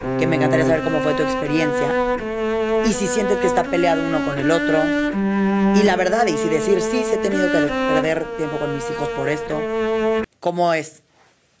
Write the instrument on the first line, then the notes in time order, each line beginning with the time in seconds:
cello
0.02 C3
0.73 C4
1.45 B3
2.19 A3
2.92 B3
3.65 C#4
4.39 D4
5.13 G3
5.89 A3
7.32 D4
7.68 C4
8.04 A#3
9.51 A3